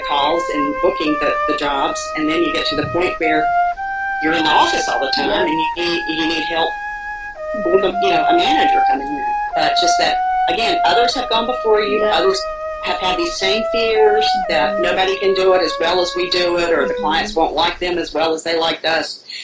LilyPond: \new Staff \with { instrumentName = "flute" } { \time 4/4 \tempo 4 = 112 c''2 d''4 dis''4~ | dis''2 f''4 g''4~ | g''2 ais''8. gis''4~ gis''16~ | gis''4.~ gis''16 dis''4 f''4 g''16~ |
g''8. gis''4 f''4 fis''4 f''16~ | f''8. dis''2.~ dis''16~ | dis''4 e''4 fis''4 dis''4 | cis''2. b'4 | }